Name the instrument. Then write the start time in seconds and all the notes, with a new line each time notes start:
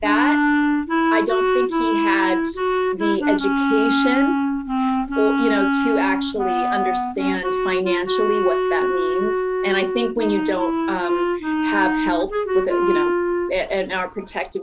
clarinet
0.02 D4
0.87 E4
1.26 F#4
1.68 E4
2.53 F#4
2.96 E4
3.18 D4
3.38 C#4
4.65 C4
5.07 C#4
6.35 B3
7.14 C#4
7.41 F#4
7.82 F4
8.03 F#4
10.15 D#4
10.55 E4
10.98 F4
11.39 D#4
12.29 G#4
12.45 F#4
12.67 F4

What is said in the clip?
that. I don't think he had the education or you know to actually understand financially what's that means. And i think when you don't um, have help with it you know and are protected